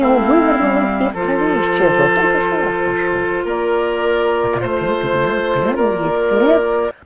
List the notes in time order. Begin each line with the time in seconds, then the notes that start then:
0.00 A3 C4 E4 F5
0.60 G3
1.13 F3 F4 A4 C5
3.44 A#3 A#4 D5
4.60 A3 C5
5.75 A#3 A#4 D5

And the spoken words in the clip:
его вывернулась и в траве исчезла, только шорох пошел. Оторопел бедняк, глянул ей вслед,